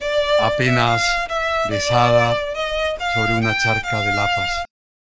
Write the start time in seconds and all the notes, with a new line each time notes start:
0.00 D5
0.65 E5
0.86 F5
1.29 E5
1.70 D5
2.54 D#5
2.99 F5
3.41 G5
3.83 F5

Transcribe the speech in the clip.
apenas besada sobre una charca de lapas.